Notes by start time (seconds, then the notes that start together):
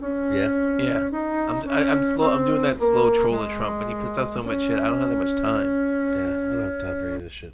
0.00 C#4
1.11 D#4
1.65 C#4
2.19 C4
2.79 A#3
3.29 G#3
4.44 C#4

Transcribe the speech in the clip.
Yeah. Yeah, I'm I, I'm slow. I'm doing that slow troll of Trump, but he puts out so much shit. I don't have that much time. Yeah. I don't have time for any of this shit.